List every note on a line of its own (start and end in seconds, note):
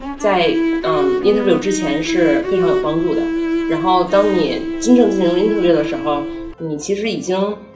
0.00 0.18 C#4
0.19 0.39 D4
0.41 0.82 E4
0.82 1.22 F#4
1.22 1.62 B3
1.63 2.04 D#4
2.06 2.43 E4
2.43 2.84 F#4
2.84 4.06 E4
4.09 4.48 D#4
4.48 6.52 E4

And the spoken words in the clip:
在嗯 interview 之前是非常有帮助的。然后当你真正进行 interview 的时候，你其实已经